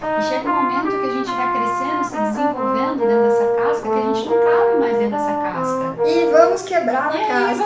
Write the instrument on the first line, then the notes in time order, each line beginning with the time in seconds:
trombone
0.01 D#4
0.46 F4
0.84 G4
1.27 F4
2.13 D#4
2.34 D4
2.55 C4
2.97 A#3
3.84 A3
4.28 A#3
5.10 D4
5.53 C4
5.96 A#3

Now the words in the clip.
E chega um momento que a gente vai crescendo, se desenvolvendo dentro dessa casca, que a gente não cabe mais dentro dessa casca. E vamos quebrar a e casca.